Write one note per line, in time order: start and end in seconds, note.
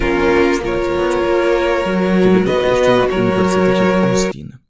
0.00 0.95 A#3
0.00 0.60 C#4
0.00 0.61 F4
0.00 0.61 A#4
0.63 1.85 F4
0.63 2.46 A#4
0.63 2.46 C#5
0.96 1.24 B3
1.24 1.85 A#3
1.85 2.46 F#3
1.85 4.32 F#4
2.46 3.08 B3
2.46 3.08 B4
2.46 3.08 D#5
3.09 4.32 F#3
3.09 4.32 A#4
3.09 4.32 C#5